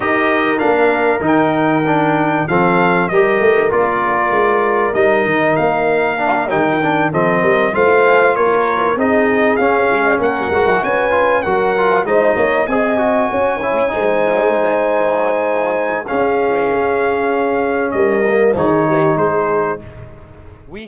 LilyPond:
<<
  \new Staff \with { instrumentName = "trumpet" } { \time 4/4 \tempo 4 = 97 dis''4 f''4 g''2 | f''4 dis''4 d''2 | dis''4 f''4. g''4 dis''8~ | dis''8 f''4 cis''4 dis''4 f''8~ |
f''8 fis''4 gis''4 fis''4 dis''8~ | dis''8 gis''2.~ gis''8~ | gis''2 f''2~ | f''4 dis''4 cis''4 c''4 | }
  \new Staff \with { instrumentName = "horn" } { \time 4/4 ais'1 | a'4 ais'2.~ | ais'2.~ ais'8 a'8 | ais'8 c''4 ais'4 gis'4.~ |
gis'8 ais'4 b'4 ais'4 c''8 | cis''8 dis''4 cis''4 c''4.~ | c''2 gis'2~ | gis'4 ais'4 gis'8 g'8 gis'4 | }
  \new Staff \with { instrumentName = "trombone" } { \time 4/4 g'4 d'4 dis'4 d'4 | c'4 g'4 f'2 | dis'2 d'8 dis'8 d'8 c'8~ | c'8 f'2 dis'4 cis'8~ |
cis'4 fis'4 f'8 fis'8 f'8 dis'8~ | dis'8 gis'8 fis'4 e'8 dis'4.~ | dis'2 cis'2~ | cis'4. ais8 dis'2 | }
  \new Staff \with { instrumentName = "tuba" } { \time 4/4 dis'4 ais4 dis2 | f4 g8 a8 ais4 gis4 | g8 dis8 ais4. dis4 f8 | g8 a4 ais4 c'4 cis'8~ |
cis'8 ais8 gis16 fis16 cis'4 fis4 gis8 | ais8 c'4 cis'4 gis4.~ | gis2 cis'2~ | cis'4 g4 dis4 gis4 | }
>>